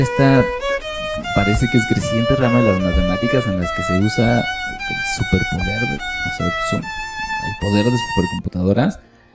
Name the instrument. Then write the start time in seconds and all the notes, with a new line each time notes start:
violin
0.00 B4
0.60 C#5
0.81 D#5
1.23 F5
1.59 F#5
2.01 D5
2.41 C#5
2.79 D5
3.61 E5
4.00 F#5
4.79 G5
5.19 F#5
5.57 G5
5.99 F#5
6.39 E5
6.82 A5
7.60 A#5